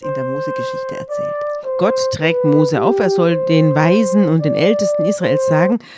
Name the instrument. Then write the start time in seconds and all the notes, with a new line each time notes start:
horn
0.01 C5
1.08 D5
1.63 C5
2.19 B4
2.73 G4
3.26 C5
4.38 D5
5.20 C5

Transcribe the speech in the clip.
in der Mose-Geschichte erzählt. Gott trägt Mose auf, er soll den Weisen und den Ältesten Israels sagen,